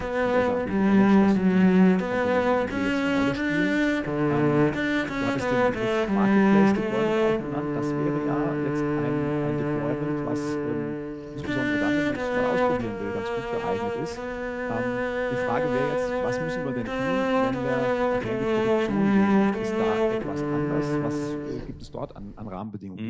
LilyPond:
\new Staff \with { instrumentName = "cello" } { \time 4/4 \tempo 4 = 89 b4 g4 fis4 b4 | cis'4 d'4 d4 d'8 cis'8 | b8 a8 g4 a4 d4~ | d1~ |
d4 d'4 b4 ais4~ | ais4 b2.~ | b4 c'4 b4 a4 | g4 a4 d2 | }